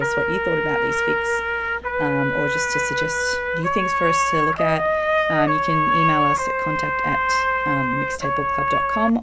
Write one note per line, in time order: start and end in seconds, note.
0.00 1.82 A#4
1.83 3.63 B4
3.63 4.54 C#5
4.57 5.46 D#5
5.46 6.37 C#5
6.38 8.19 C5
8.21 9.10 C#5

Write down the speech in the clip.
us what you thought about these fics um, or just to suggest new things for us to look at. Um, you can email us at contact at um, mixtapebookclub.com